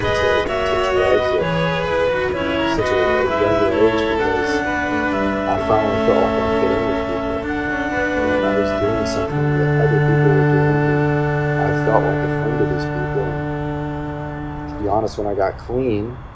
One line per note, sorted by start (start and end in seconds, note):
0.00 0.48 G#3
0.00 0.45 G#4
0.00 0.46 B4
0.00 0.47 D#5
0.47 0.94 A#3
0.47 1.38 F#4
0.47 1.17 C#5
0.47 0.94 E5
0.94 1.40 B3
0.94 1.40 D#5
1.17 2.56 B4
1.38 1.86 E3
1.38 2.08 G#4
1.38 1.84 C#5
1.84 2.11 E4
1.84 2.31 B4
2.09 2.34 D#4
2.09 2.32 F#4
2.32 2.78 C#4
2.32 2.79 E4
2.32 2.76 C#5
2.56 2.79 A#4
2.76 3.02 B3
2.76 3.25 F#4
2.76 3.71 B4
2.76 3.23 D#5
3.02 3.25 A3
3.25 3.71 G#3
3.25 4.18 E4
3.25 3.70 E5
3.70 4.18 A3
3.70 4.64 A4
3.70 4.17 C#5
4.19 4.42 D4
4.19 5.59 D4
4.19 5.11 F#5
4.42 4.64 C#4
4.64 4.87 B3
4.64 5.57 B4
4.89 5.09 A3
5.09 5.56 G3
5.09 7.44 E5
5.58 7.43 A3
5.58 7.42 C#4
5.58 7.90 A4
7.42 8.82 D4
7.42 7.66 D4
7.42 8.40 F#5
7.68 7.91 C#4
7.90 8.15 B3
7.90 8.81 B4
8.15 8.36 A3
8.36 8.83 G3
8.36 9.29 E5
8.81 9.29 A3
8.81 9.29 C#4
8.81 14.85 A4
9.29 14.87 D3
9.29 14.88 D4
9.29 14.87 F#5